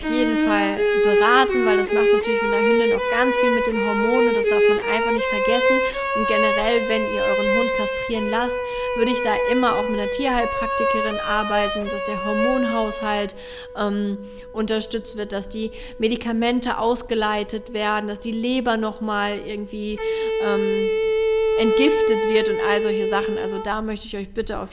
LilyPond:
\new Staff \with { instrumentName = "violin" } { \time 4/4 \tempo 4 = 81 dis'4 gis'4 fis'8 gis'8 ais'4 | b'4 ais'4 gis'8 ais'8 c''4 | cis''4 c''2 b'4~ | b'2 cis''4 dis''4 |
cis''2 b'2~ | b'1~ | b'2. a'4~ | a'1 | }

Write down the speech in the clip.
jeden Fall beraten, weil das macht natürlich mit einer Hündin auch ganz viel mit den Hormonen und das darf man einfach nicht vergessen. Und generell, wenn ihr euren Hund kastrieren lasst, würde ich da immer auch mit einer Tierheilpraktikerin arbeiten, dass der Hormonhaushalt ähm, unterstützt wird, dass die Medikamente ausgeleitet werden, dass die Leber noch nochmal irgendwie ähm, entgiftet wird und all solche Sachen. Also da möchte ich euch bitte auf